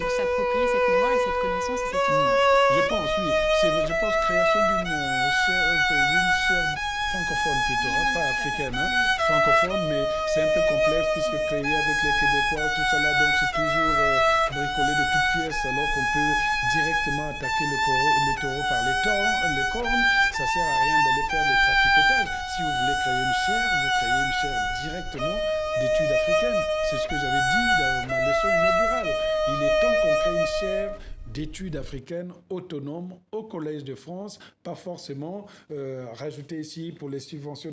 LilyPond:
\new Staff \with { instrumentName = "violin" } { \time 4/4 \tempo 4 = 62 b'2 cis''4 dis''4 | e''4 fis''2 gis''4~ | gis''4 fis''8 e''8 dis''2 | gis''4 fis''4 e''4 fis''4 |
gis''2 a''4 fis''4~ | fis''8 g''8 a''4 g''4 fis''4~ | fis''2 dis''2 | fis''4 e''4 dis''2 | }